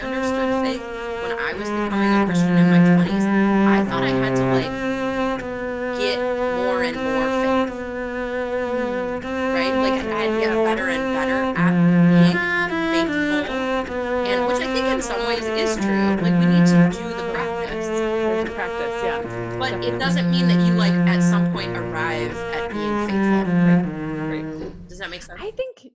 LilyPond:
\new Staff \with { instrumentName = "cello" } { \time 4/4 \tempo 4 = 78 c'4 ais4 gis8 g8 f4 | g4 c4 c'4 b4~ | b4 c'4 b2 | c'4 a4 c'4 f4 |
f'8 e'8 d'8 c'8 b4 c'8 ais8 | a8 g8 f4 ais4 a4 | ais4 ais,4 f2 | ais,4 ais8 gis8 g8 f8 dis4 | }